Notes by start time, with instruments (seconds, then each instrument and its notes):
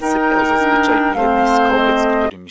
0.00 clarinet D#4, bassoon D#4, oboe A#4, flute G5
0.58 clarinet D4
1.13 bassoon A3, clarinet C4, oboe C5, flute F5
1.73 flute D#5